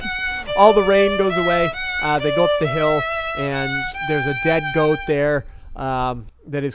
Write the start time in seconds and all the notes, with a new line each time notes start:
0.00 F#5
0.46 D5
1.29 E5
1.73 F#5
2.19 D5
2.63 E5
3.51 F#5
3.93 G5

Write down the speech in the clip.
All the rain goes away. Uh, they go up the hill, and there's a dead goat there um, that is